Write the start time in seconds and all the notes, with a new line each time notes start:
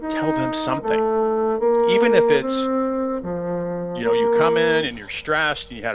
0.00 D#4
0.82 A3
1.59 A#3
2.40 C4
3.22 F3
4.02 A#3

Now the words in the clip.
tell them something. Even if it's, you know, you come in and you're stressed and you had